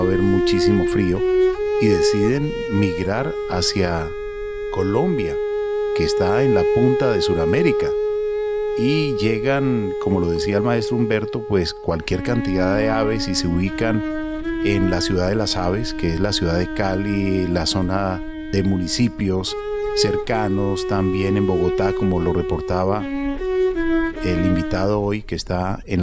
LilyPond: \new Staff \with { instrumentName = "viola" } { \time 4/4 \tempo 4 = 77 f'4. fis'8 gis'4 ais'4 | gis'1~ | gis'1~ | gis'2.~ gis'8 cis'8~ |
cis'4. dis'4 e'4 dis'8~ | dis'1~ | dis'4 gis'4 fis'2~ | fis'4. cis'8 fis'8 e'8 dis'4 | }